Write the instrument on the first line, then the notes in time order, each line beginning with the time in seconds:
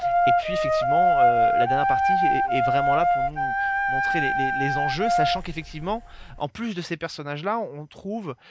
flute
0.00 F5
0.42 D#5
0.81 F5
1.65 G5
2.47 F5
3.35 G5
4.98 F5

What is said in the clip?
Et puis effectivement, la dernière partie est, vraiment là pour nous montrer les, enjeux, sachant qu'effectivement, en plus de ces personnages-là, on trouve